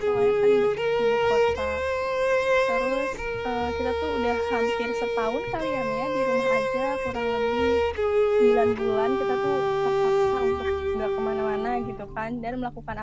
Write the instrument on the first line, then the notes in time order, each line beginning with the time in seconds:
violin
0.00 G#4
0.77 A#4
1.55 C5
3.17 A#4
5.59 C5
7.13 A#4
7.96 G#4
8.77 G4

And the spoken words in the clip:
soalnya kan dekat ibu kota. Terus uh, kita tuh udah hampir setahun kali ya Mia di rumah aja kurang lebih 9 bulan kita tuh terpaksa untuk nggak ke mana-mana gitu kan dan melakukan